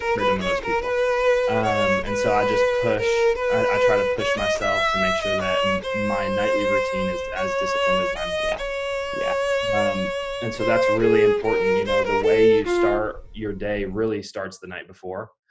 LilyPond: \new Staff \with { instrumentName = "violin" } { \time 4/4 \tempo 4 = 147 ais'8 b'8 cis''8 ais'8 b'2 | cis''4 b'2~ b'16 ais'8.~ | ais'16 b'2 cis''8 dis''8 e''8.~ | e''8. dis''8 cis''4 c''4.~ c''16~ |
c''2 cis''2 | dis''4 cis''2.~ | cis''2 c''4 gis'4 | ais'4 c''8 ais'8 a'4 f'4 | }